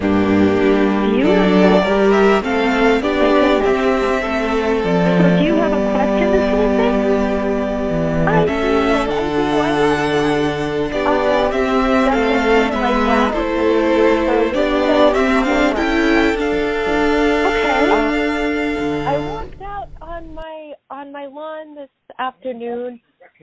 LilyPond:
<<
  \new Staff \with { instrumentName = "violin" } { \time 4/4 \tempo 4 = 99 g'2 d''4. e''8 | f''4 d''4 e''2 | d''1~ | d''2 e''4 fis''4~ |
fis''2 d''4 e''4 | f''4 e''4 c''2 | d''4 e''8 f''8 g''4 f''4~ | f''1 | }
  \new Staff \with { instrumentName = "violin" } { \time 4/4 d'2 a'4 ais'4 | a'4 g'2 a'4~ | a'4 g'2.~ | g'2 a'2~ |
a'2 g'2 | a'4 b'4 a'2 | g'2 a'2~ | a'1 | }
  \new Staff \with { instrumentName = "viola" } { \time 4/4 ais2 d'4 g'4 | c'4 d'4 c'2~ | c'4 b2.~ | b2 cis'4 d'4~ |
d'2. c'4~ | c'4 b4 e'2 | d'4 c'8 d'8 e'4 d'4~ | d'1 | }
  \new Staff \with { instrumentName = "cello" } { \time 4/4 g,4 g4 fis4 g4 | a4 b4 c'4 a4 | f4 g2.~ | g4 e4 a4 d4~ |
d2 b4 c'4 | a4 gis4 a2 | b4 c'4 cis'4 d'4~ | d'2. d4 | }
>>